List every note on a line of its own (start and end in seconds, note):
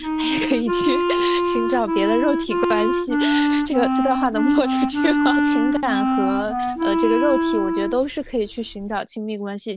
0.00 0.61 D#4
0.65 1.83 F4
1.83 2.45 E4
2.47 3.06 F4
3.06 3.67 D4
3.69 4.30 C4
4.32 4.60 D4
4.60 4.90 C4
4.91 5.83 D4
5.83 6.44 C4
6.45 6.76 B3
6.76 7.98 E4